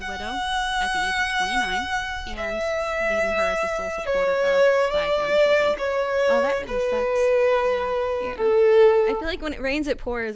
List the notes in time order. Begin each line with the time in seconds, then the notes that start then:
0.00 F#5
2.36 E5
4.06 C#5
4.90 D5
5.78 C#5
6.67 B4
8.36 A4